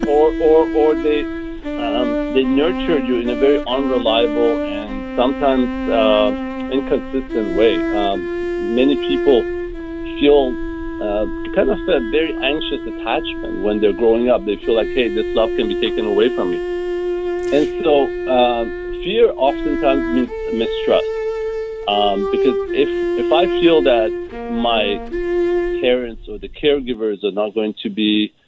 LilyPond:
\new Staff \with { instrumentName = "viola" } { \time 4/4 \tempo 4 = 74 e'2 d'4 c'4 | d'8 c'8 d'4 c'2~ | c'4 e'4 f'2 | e'1~ |
e'2 f'2~ | f'1 | e'4 a'2 g'4 | f'2 ais4 f'4 | }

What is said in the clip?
Or or or they um, they nurture you in a very unreliable and sometimes uh, inconsistent way. Um, many people feel uh, kind of a very anxious attachment when they're growing up. They feel like, hey, this love can be taken away from me. And so um, fear oftentimes means mistrust. Um, because if, if I feel that my parents or the caregivers are not going to be